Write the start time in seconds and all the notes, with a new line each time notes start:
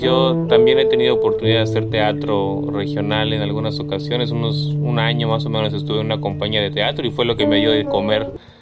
0.00 E3
0.47 A3
1.42 A2
1.90 D3
7.39 D4
7.83 C#4